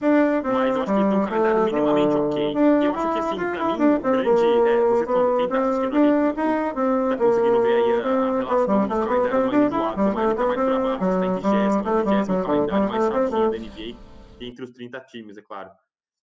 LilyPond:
\new Staff \with { instrumentName = "bassoon" } { \time 4/4 \tempo 4 = 142 d'4 c'4 g4 a4 | d2 d'4 e'4 | f'8 e'8 d'8 c'8 ais2 | b4 c'4 d'4 dis'4 |
c'4 ais2 c'4 | b8 g8 a8 b8 c'8 d'8 e'8 g8 | a8 b8 c'4 fis4 g4 | a8 g8 fis8 d8 g8 a8 c'8 a8 | }